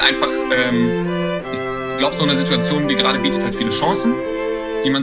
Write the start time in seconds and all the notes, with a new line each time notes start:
0.00 C4 E4 G4 C5
0.68 F3 F4 A4
1.05 B4 D5
1.41 C3 G4 C5 E5
2.10 F3 A4 D5
2.80 G3 G4 B4
3.17 F4
3.51 C3 E4 G4 C5
4.24 A3 A4